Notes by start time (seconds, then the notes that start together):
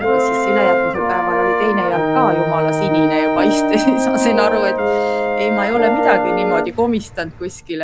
0.00 A3 C4 C5 F5
0.94 A#3 F4 A#4 D5
1.91 D#3 D#4 G5
2.87 D#4
3.36 D4
3.83 C4 C5
4.31 A#3
4.76 G#3 F5
5.72 A#3 D4 A#4
6.20 G#4